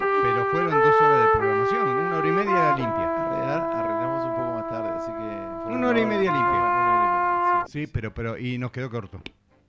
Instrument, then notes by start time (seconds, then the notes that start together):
trombone
0.00 G4
0.70 A4
1.40 G4
2.45 F4
2.79 E4
6.26 F4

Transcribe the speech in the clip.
pero fueron dos horas de programación, una hora y media limpia. Arreglar, arreglamos un poco más tarde, así que... fue Una hora y media limpia. Una, una hora y media, sí. Sí, pero, pero, y nos quedó corto.